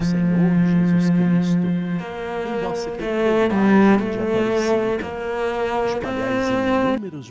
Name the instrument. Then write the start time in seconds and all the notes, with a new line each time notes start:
cello
0.00 F3
1.99 A#3
3.00 A3
3.50 G3
3.99 A3
5.01 A#3
6.04 C4